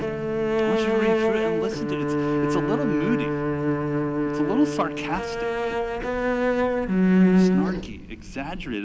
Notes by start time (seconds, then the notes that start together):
0.00 A3
1.74 D3
5.15 A#3
6.03 B3
6.87 F#3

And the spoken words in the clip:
I want you to read through it and listen to it. It's, it's a little moody, it's a little sarcastic, snarky, exaggerated.